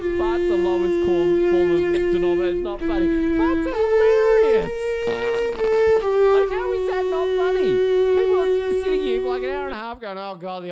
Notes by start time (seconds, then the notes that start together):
0.00 F4
2.80 E4
3.72 A4
4.64 A#4
5.56 A4
6.01 G4
6.47 F#4